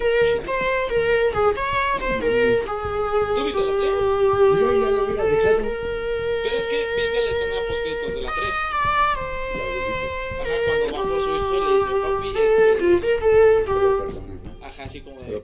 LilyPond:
\new Staff \with { instrumentName = "viola" } { \time 4/4 \tempo 4 = 136 ais'4 c''4 ais'4 gis'8 cis''8~ | cis''8 c''8 ais'4 gis'2 | g'2.~ g'8. a'16~ | a'8. ais'2.~ ais'16~ |
ais'2~ ais'8. dis''4 d''16~ | d''8. c''2. ais'16~ | ais'8. g'2.~ g'16 | a'4 f'8 ais'8 a'4 g'4 | }